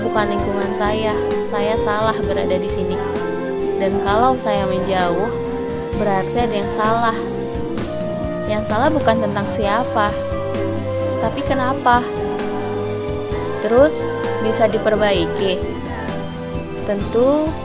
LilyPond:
\new Staff \with { instrumentName = "horn" } { \time 4/4 \tempo 4 = 122 f'4 fis'4 gis'4 ais'4 | gis'2. g'4~ | g'4 c''4 ais'2~ | ais'1 |
dis''2 c''4 cis''4~ | cis''2 c''4 cis''4 | gis'1 | ais'2 gis'2 | }